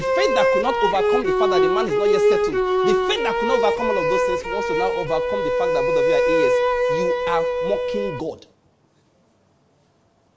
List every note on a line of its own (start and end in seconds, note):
0.00 0.63 C5
0.63 0.94 A#4
0.96 1.24 G#4
1.24 1.87 F#4
1.89 2.52 G#4
2.52 3.14 F#4
3.14 3.77 A#4
3.77 4.40 B4
4.43 5.06 A#4
5.06 8.20 B4